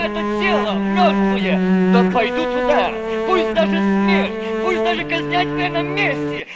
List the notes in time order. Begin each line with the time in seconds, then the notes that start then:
0.00 G#3
0.68 G3
1.40 F#3
2.13 B3
2.84 A3
3.57 G3
4.26 A3
4.99 D3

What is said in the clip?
это тело мертвое, но пойду туда. Пусть даже смерть, пусть даже казнять меня на месте.